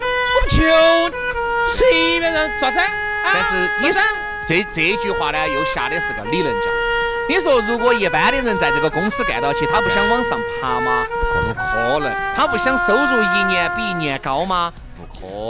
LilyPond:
\new Staff \with { instrumentName = "oboe" } { \time 4/4 \tempo 4 = 135 b'4 cis''4. b'8 ais'4 | b'4 gis'2.~ | gis'2. ais'4 | c''4 gis'4 ais'2~ |
ais'4 gis'8 ais'8 b'4 ais'4 | gis'8 cis''8 ais'2. | a'4 ais'4 fis'4 g'4 | f'1 | }